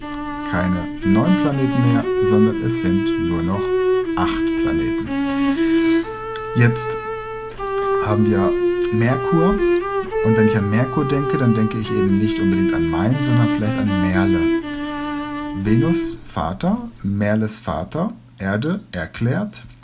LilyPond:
\new Staff \with { instrumentName = "viola" } { \time 4/4 \tempo 4 = 119 d'2 e'8 d'8 cis'4 | fis'4 e'2 fis'4 | e'2 cis'4 e'4 | a'2. g'4 |
f'2 g'4 f'8 g'8 | a'4 g'2~ g'8 fis'8 | e'2 d'4 c'8 d'8 | e'4 d'2 e'4 | }